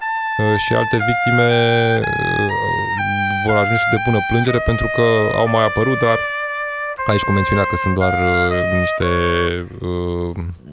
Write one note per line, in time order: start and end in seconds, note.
0.00 0.99 A5
0.99 1.49 F5
1.49 1.99 G5
2.01 2.49 G#5
2.49 2.98 A#5
2.98 3.48 G5
3.48 3.96 F5
3.96 4.46 G5
4.47 5.45 D#5
5.45 6.95 D5
6.97 7.97 C5
8.00 8.50 F5
8.50 9.00 D#5
9.01 9.51 C#5